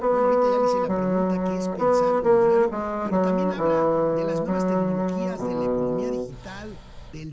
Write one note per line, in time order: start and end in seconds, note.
0.00 0.88 B3
0.88 1.77 F#3
1.77 2.22 B3
2.23 2.67 A#3
2.71 3.10 G#3
3.10 3.55 F#3
3.57 4.46 E3
4.46 5.36 F#3
5.37 6.27 B2